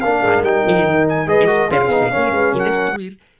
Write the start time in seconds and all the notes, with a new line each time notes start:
0.00 A#3 D4 A#4 F5
0.21 G#3
0.42 G3 D#4 G5
0.65 F3
0.85 D#3
1.08 G#5
1.26 G#3 G#4 B4 D#5
1.47 F#4 A#4
1.68 C#4 F4 G#4 F5
1.88 B3 D#4
2.10 A#3 C#4 C#5
2.32 G#3 B4
2.52 F#3 A#4 F#5